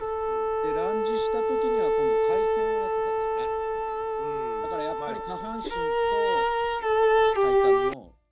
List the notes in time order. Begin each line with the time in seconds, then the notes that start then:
0.00 A4
5.69 A#4
6.81 A4
7.35 G4